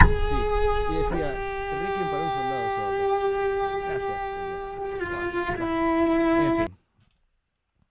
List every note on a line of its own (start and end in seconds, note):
0.00 1.11 G#4
1.13 4.99 G4
4.99 5.55 F4
5.56 6.67 E4